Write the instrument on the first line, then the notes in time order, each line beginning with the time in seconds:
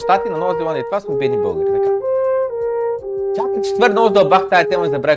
horn
0.00 A#4
1.04 G#4
1.52 G4
2.00 C5
2.49 A#4
3.02 G4
4.52 G#4